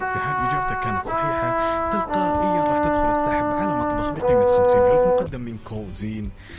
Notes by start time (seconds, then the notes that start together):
0.00 F#4
1.07 E4
2.08 D4
4.21 B3